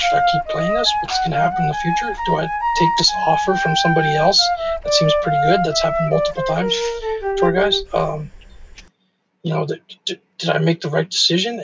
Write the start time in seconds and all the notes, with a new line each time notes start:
0.00 F5
0.45 D#5
0.84 G#5
1.07 F#5
1.31 F5
1.50 F#5
1.71 G#5
2.17 A#5
2.39 G#5
2.60 A#5
3.07 G#5
3.48 G5
4.37 F5
4.57 E5
4.83 D5
5.24 F5
5.69 E5
6.11 D5
6.35 C5
6.59 A#4
7.01 A4
7.21 G4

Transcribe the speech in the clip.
Should I keep playing this? What's going to happen in the future? Do I take this offer from somebody else? That seems pretty good. That's happened multiple times to our guys. Um, you know, did, did I make the right decision?